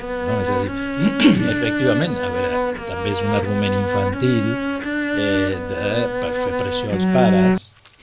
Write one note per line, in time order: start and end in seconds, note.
0.00 0.67 B3
0.67 1.36 C#4
1.36 2.04 D4
2.04 2.73 B3
2.77 3.44 A#3
3.44 4.13 B3
4.13 4.82 C#4
4.83 5.51 D4
5.51 6.89 B3
6.90 7.58 F#3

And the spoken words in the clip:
No? És a dir, efectivament, a veure, també és un argument infantil eh, de, per fer pressió als pares,